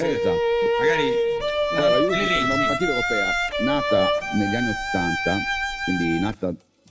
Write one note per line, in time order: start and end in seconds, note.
0.00 1.40 A#4
1.40 2.09 D5
2.09 2.79 E5
2.79 3.50 F5
3.51 4.20 D5
4.20 6.32 G5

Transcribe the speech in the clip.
Esatto. Magari allora, USITS è una normativa europea nata negli anni 80, quindi nata